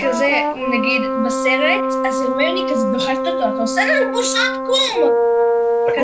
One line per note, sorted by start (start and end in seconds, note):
0.00 0.27 E4
0.29 0.56 D4
0.57 4.92 C4
4.92 6.01 A#3